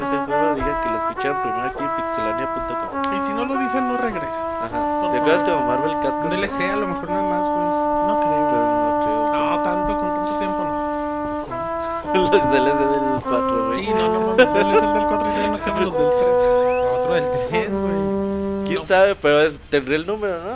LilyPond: \new Staff \with { instrumentName = "trombone" } { \time 4/4 \tempo 4 = 102 cis'8 d'8 e'4 fis'4 e'4~ | e'4 cis'4 fis'4 e'4 | d'2. cis'4 | d'1~ |
d'2.~ d'8 e'8~ | e'8 d'2 c'4 a8~ | a8 d'2 e'8 b4~ | b4.~ b16 a16 g2 | }